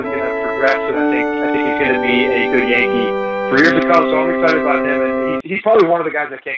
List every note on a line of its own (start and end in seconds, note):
0.00 0.92 C#4
0.00 0.92 E4
0.00 1.79 A4
0.00 0.93 E5
0.92 1.82 D4
0.92 2.73 D4
0.92 1.82 F#5
1.82 2.73 B3
1.82 2.73 G4
1.82 3.62 G5
2.73 3.62 G3
2.73 5.40 G4
2.73 3.63 B4
3.62 5.40 C4
3.62 5.40 C5
3.62 5.40 E5